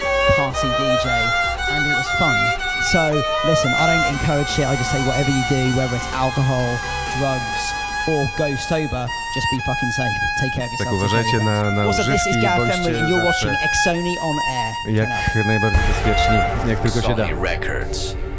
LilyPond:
\new Staff \with { instrumentName = "violin" } { \time 4/4 \tempo 4 = 116 cis''4 dis''4 f''4 fis''4 | f''4 fis''4 dis''4 f''4 | fis''1 | gis''1~ |
gis''4. ais''4 gis''4.~ | gis''8 ais''2 f''4.~ | f''4 fis''4 gis''4 ais''4~ | ais''4 gis''2 f''4 | }